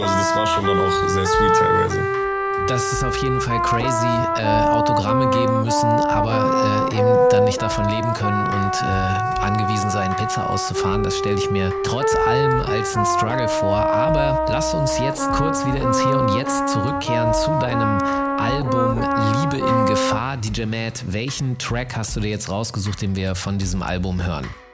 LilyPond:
\new Staff \with { instrumentName = "trombone" } { \time 4/4 \tempo 4 = 95 e'4 g'4 a'4 g'4~ | g'4. f'8 e'4 d'4 | c'4 d'4 c'4 b4 | e'4 fis'2.~ |
fis'4 g'2 a'4 | g'8 f'8 dis'2. | cis'4 c'4 cis'4 dis'4 | cis'4. c'8 cis'4 c'4 | }